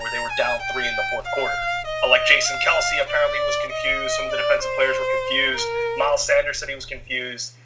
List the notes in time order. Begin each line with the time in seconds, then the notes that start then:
0.00 A#5
0.29 G#5
0.59 G5
1.24 F5
1.84 D#5
2.44 F5
3.07 D5
3.69 D#5
4.29 D5
4.59 C5
5.52 A#4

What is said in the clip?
where they were down three in the fourth quarter. Uh, like Jason Kelce apparently was confused. Some of the defensive players were confused. Miles Sanders said he was confused.